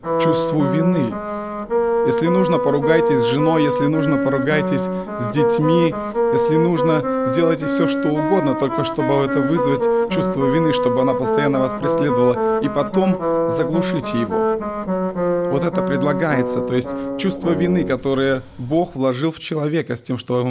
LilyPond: \new Staff \with { instrumentName = "bassoon" } { \time 4/4 \tempo 4 = 107 e4 fis4 gis4 ais4 | b4 ais4 b4 cis'4 | fis4 gis8 ais8 b8 gis8 ais4 | b8 c'4 cis'4 dis'4 e'8 |
dis'8 cis'8 b8 ais8 fis8 b4. | a8 gis8 e8 b8 a8 gis8 fis8 e8~ | e8 fis8 gis8 a8 gis8 fis8 f4 | fis4 b,4 cis4 fis,4 | }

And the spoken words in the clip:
чувству вины. Если нужно, поругайтесь с женой, если нужно, поругайтесь с детьми, если нужно, сделайте все, что угодно, только чтобы это вызвать чувство вины, чтобы она постоянно вас преследовала, и потом заглушите его– вот это предлагается, то есть чувство вины, которое Бог вложил в человека с тем, чтобы